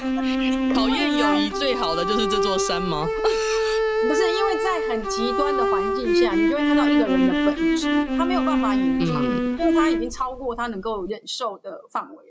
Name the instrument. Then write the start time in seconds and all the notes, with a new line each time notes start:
viola
0.00 C4
0.97 D4
1.51 G4
3.01 A4
5.03 G4
6.05 F4
6.30 E4
6.56 D4
7.06 C4
7.30 D4
7.56 E4
7.81 D4
8.06 C4
9.06 B3
9.58 E4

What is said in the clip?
考验友谊最好的就是这座山吗？不是，因为在很极端的环境下，你就会看到一个人的本质，他没有办法隐藏，嗯、因为他已经超过他能够忍受的范围。